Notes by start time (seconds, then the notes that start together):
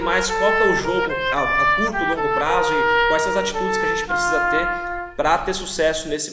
0.00 A#4
0.28 A4
0.83 A#4
1.08 C5
1.36 D5
1.92 G4
2.16 A4
2.45 A#4
3.53 A4
4.07 F4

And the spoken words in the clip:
mais qual que é o jogo a, a curto, longo prazo e quais são as atitudes que a gente precisa ter para ter sucesso nesse